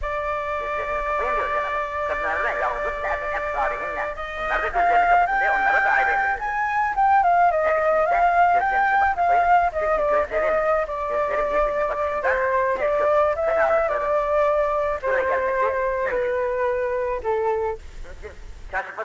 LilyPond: \new Staff \with { instrumentName = "flute" } { \time 4/4 \tempo 4 = 108 d''1~ | d''2.~ d''8 dis''8~ | dis''8 f''4 g''2 gis''8~ | gis''8 g''8 f''8 dis''4 f''4 g''8~ |
g''8 f''4 dis''8 d''8 dis''4 d''8~ | d''2 c''4 d''4 | e''4 d''2 c''4~ | c''4 b'2 a'4 | }